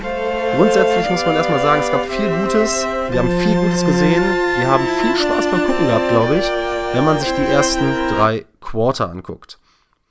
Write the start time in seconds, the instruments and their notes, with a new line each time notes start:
0.00 cello A3, viola A4, violin C5 F5
1.02 cello B3, viola G4, violin D5
2.06 cello C4, violin C5 E5
3.08 cello F3, viola F4, violin A5
4.14 cello F4
4.67 cello E4
5.17 cello D4, violin D5
5.70 cello C4
6.20 cello A#3, violin G5
7.21 cello C4, viola E4, violin C5
7.77 violin A#4